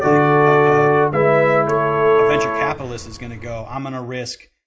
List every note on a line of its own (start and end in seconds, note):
0.00 1.12 D3
0.00 1.12 F#4
0.00 1.12 A4
0.00 1.09 D5
1.12 1.66 G#3
1.12 2.77 E4
1.12 1.66 B4
1.12 1.66 E5
1.66 2.75 A3
1.66 2.76 A4
1.66 2.76 C#5